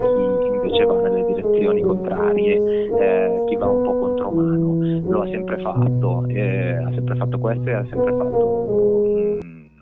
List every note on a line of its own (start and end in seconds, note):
0.00 0.70 B3
0.71 1.42 A#3
1.42 1.78 G#3
1.81 2.16 F#3
2.16 2.88 G#3
2.90 3.62 A#3
3.63 4.30 B3
4.30 5.02 E3
5.05 5.75 F#3
5.75 7.92 B2
7.95 8.31 B3
8.32 8.66 A#3
8.66 9.38 G#3